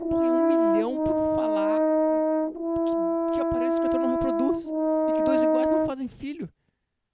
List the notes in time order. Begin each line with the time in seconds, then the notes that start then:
0.00 E4
0.85 D#4
2.54 E4
4.64 D#4